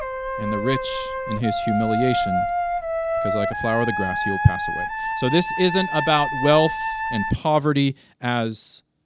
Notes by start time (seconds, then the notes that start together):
0.00 C5
1.42 F5
2.81 E5
3.50 G#5
4.88 A5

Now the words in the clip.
and the rich in his humiliation, because like a flower of the grass, he will pass away. So this isn't about wealth and poverty as